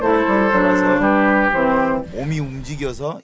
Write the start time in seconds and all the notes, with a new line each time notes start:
0.00 A3 E4 A4 C5
0.27 G3
0.52 F#3 D4
0.98 G3 G4 B4
1.52 E3 C4 C5